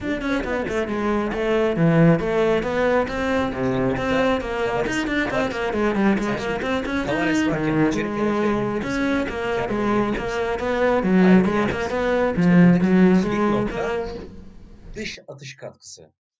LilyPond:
\new Staff \with { instrumentName = "cello" } { \time 4/4 \tempo 4 = 136 d'8 cis'8 b8 a8 gis4 a4 | e4 a4 b4 c'4 | c4 c'4 ais4 dis'8 d'8 | c'8 ais8 gis8 g8 gis8 ais8 c'8 cis'8 |
dis'4 dis4 gis2 | cis'4 ais4 gis4 ais4 | b4 fis4 gis8 ais8 b4 | f4 fis4 gis4 ais4 | }